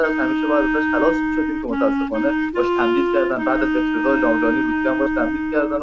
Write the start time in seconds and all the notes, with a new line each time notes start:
0.00 D#4
1.68 C#4
2.10 D#4
2.52 F4
3.35 D#4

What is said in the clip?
از همیشه باید ازش خلاص می‌شدیم که متاسفانه باش تمدید کردن. بعد از افتضاح جام جهانی روسیه هم باش تمدید کردن